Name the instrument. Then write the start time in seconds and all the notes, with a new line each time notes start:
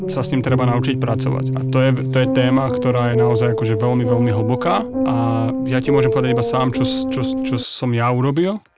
tuba
0.00 F#3
0.47 C3
2.22 C4
2.66 B3
3.11 A3
4.03 B3
4.93 C4
5.85 A3
6.26 A#3
6.74 C4